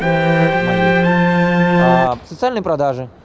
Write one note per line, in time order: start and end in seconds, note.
0.00 0.52 E3
0.00 1.03 G4
0.00 2.07 C5
0.00 1.03 G5
0.53 2.07 F3
1.03 2.07 F4
1.03 2.07 A5